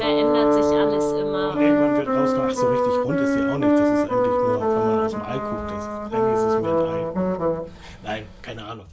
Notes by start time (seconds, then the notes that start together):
0.00 D3
1.53 D4
2.04 C4
2.54 B3
3.07 C#4
3.59 D4
4.08 B3
4.59 A3
5.11 G#3
6.10 A3
6.61 E3
7.14 F#3
7.37 E3